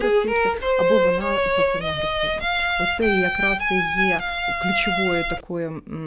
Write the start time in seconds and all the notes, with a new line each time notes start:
0.00 G#4
0.27 A#4
0.61 C5
1.21 C#5
1.81 D#5
2.39 F5
3.01 G5
3.59 G#5
4.19 F5